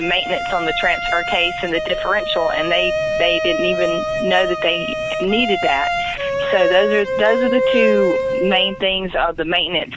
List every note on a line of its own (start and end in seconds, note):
0.00 1.73 F5
1.73 5.26 D#5
5.28 6.16 F5
6.17 7.04 C#5
7.04 8.80 C5